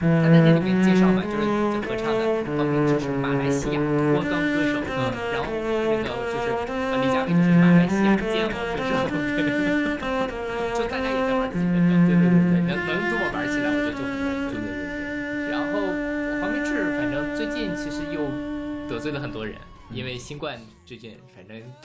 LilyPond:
\new Staff \with { instrumentName = "cello" } { \time 4/4 \tempo 4 = 99 e4 fis4 gis4 a4 | d4 cis4 d4 d'4 | c'8 ais8 a4 ais4 c'4 | f4 g8 a8 ais8 c'8 d'4~ |
d'8 c'8 ais4 c'4 f4~ | f4 f'4 d'4 cis'4 | d'1~ | d'1 | }